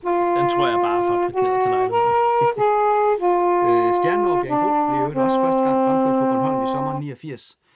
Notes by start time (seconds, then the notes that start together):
0.02 F4
1.31 F#4
1.89 A#4
2.55 G#4
3.17 F4
4.45 D4
5.11 C4